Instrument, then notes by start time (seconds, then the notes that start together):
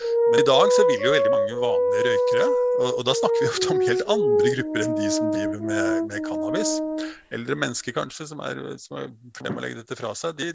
horn
0.00 A#4
0.49 B4
0.98 C#5
1.51 B4
3.06 A#4
3.54 F#4
4.05 G#4
4.56 D#4
5.59 E4
6.12 D#4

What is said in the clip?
Men i dag så vil jo veldig mange vanlige røykere, og, og da snakker vi ofte om helt andre grupper enn de som driver med, med cannabis. Eldre mennesker kanskje, som er, som er for dem å legge dette fra seg, de,